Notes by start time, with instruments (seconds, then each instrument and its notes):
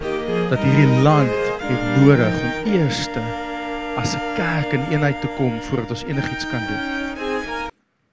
0.00 cello D#3, viola A#3, violin G4 D#5
0.26 cello F3, violin G#4
0.54 cello G3, viola D#4, violin A#4
1.06 cello G#3, viola G#4, violin C5
1.33 cello A#3
1.58 cello G#3, viola D4, violin A#4 F5
1.85 cello G3
2.09 cello F3, viola D#4, violin G5
2.36 cello D#3
2.64 cello A#3, viola D4, violin F5
6.10 cello D#4, viola D#4, violin G5
6.65 cello C#4
7.15 cello C4, violin G#4 G#5
7.44 cello A#3, violin A#4